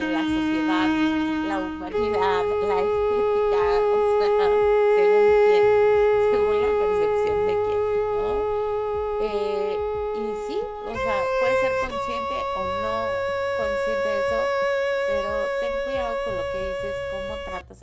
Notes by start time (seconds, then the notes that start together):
0.00 D#4
1.92 G#4
10.94 C5
11.90 C#5